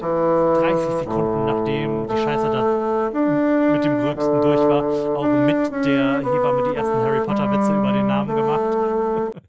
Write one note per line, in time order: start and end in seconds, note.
0.00 1.03 E3
1.05 2.07 A2
2.07 3.11 A3
3.12 4.15 D4
4.15 5.19 D3
5.20 5.70 D4
5.70 6.22 C#4
6.22 6.74 B3
6.75 7.26 A3
7.26 8.26 G3
8.26 9.30 A3